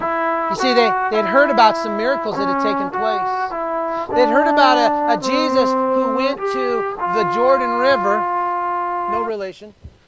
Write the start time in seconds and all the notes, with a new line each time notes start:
0.00 E4
0.59 F#4
1.13 E4
2.34 C#4
2.92 F#4
3.50 E4
4.11 D4
5.20 C4
6.37 G4
7.00 F4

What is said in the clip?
You see, they, they had heard about some miracles that had taken place. They'd heard about a, a Jesus who went to the Jordan River, no relation,